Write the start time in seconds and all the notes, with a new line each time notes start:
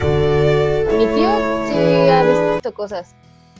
0.00 D3 F#4 A4 D5
0.86 A3 E4 C#5
1.71 E3 G#4 B4
2.18 D4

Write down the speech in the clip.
Mi tío sí ha visto cosas.